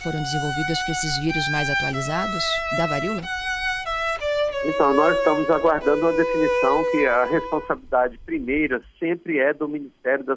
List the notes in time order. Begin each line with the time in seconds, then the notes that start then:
0.00 F#5
1.28 G5
1.93 E5
3.22 F#5
3.85 E5
4.20 D5
4.51 C#5
5.81 B4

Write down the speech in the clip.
foram desenvolvidas para esses vírus mais atualizados da varíola? Então, nós estamos aguardando uma definição que a responsabilidade primeira sempre é do Ministério da